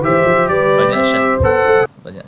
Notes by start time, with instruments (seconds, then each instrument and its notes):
0.00 tuba E3, trombone G4, horn C5, trumpet E5
0.25 tuba F3
0.48 tuba G3, horn B4, trumpet D5
0.92 tuba C4, horn C5, trumpet E5
1.41 tuba B3, trombone A4, trumpet F#5
1.66 tuba A3